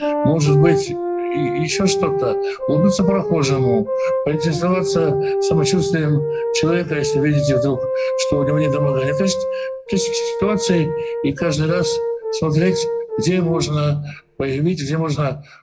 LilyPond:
\new Staff \with { instrumentName = "horn" } { \time 4/4 \tempo 4 = 140 d'4 g'4 f'2 | g'2 c''4 ais'8 gis'8 | g'4 c''4 ais'8 f'8 g'4~ | g'2 ais'2 |
a'4 d''4 c''2~ | c''2. ais'4~ | ais'2~ ais'8 c''8 ais'4~ | ais'8 a'8 ais'4. a'8 f'4 | }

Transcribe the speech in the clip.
Может быть, еще что-то, улыбнуться прохожему, поинтересоваться самочувствием человека, если видите вдруг, что у него недомогание. То есть ситуаций, и каждый раз смотреть, где можно появить, где можно